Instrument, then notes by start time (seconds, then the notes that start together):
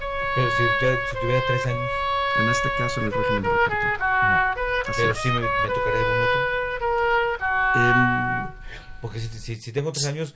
oboe
0.00 C#5
1.14 C5
1.67 C#5
3.11 B4
3.43 A#4
3.69 G#4
3.99 F#4
4.55 B4
4.84 C#5
5.14 D#5
5.41 C#5
5.68 B4
6.80 A#4
7.39 F#4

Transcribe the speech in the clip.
Pero si, si tuviera tres años. En este caso, en el régimen de reparto, no. pero sí me, me tocaría algún otro. Eh, porque si, si, tengo tres años...